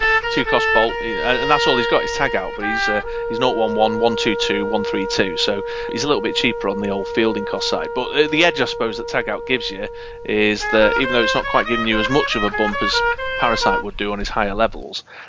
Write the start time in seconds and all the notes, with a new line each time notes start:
0.00 A4
0.22 A#4
0.45 A4
0.87 A#4
2.60 G4
3.03 A#4
10.60 G#4
10.80 A#4
11.02 C5
11.43 C#5
11.64 D#5
11.90 C5
12.09 C#5
12.29 D#5
12.51 G#4
12.71 C#5
12.92 A#4
13.18 C5
13.61 A#4